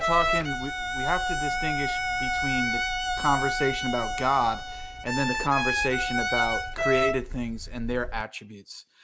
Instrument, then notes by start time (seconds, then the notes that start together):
violin
0.00 E5
0.44 F#5
5.06 A5
5.51 G#5
5.89 F#5
6.77 E5